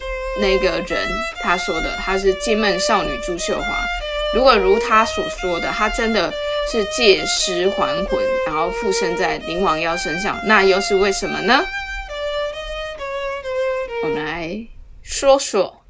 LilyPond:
\new Staff \with { instrumentName = "violin" } { \time 4/4 \tempo 4 = 134 c''2 e''4 f''4~ | f''4 d''2~ d''8 dis''8 | f''4 d''4 ais'4 dis''4 | f''2 d''4 dis''4 |
f''8 dis''8 d''4 c''4 ais'4~ | ais'4 dis''4 g''4 f''4~ | f''4 g''2 d''4 | dis''4 cis''4 c''4 ais'4 | }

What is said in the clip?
那个人他说的，他是金门少女朱秀华。如果如他所说的，他真的是借尸还魂，然后附身在林王妖身上，那又是为什么呢？我们来说说。